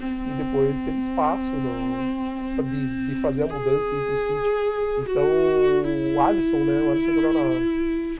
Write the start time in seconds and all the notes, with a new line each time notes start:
0.00 C4
3.50 G#4
5.06 F#4
5.83 E4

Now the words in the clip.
e depois teve espaço no, de, de fazer a mudança e ir para o City. Então, o Alisson, né? O Alisson jogava na, acho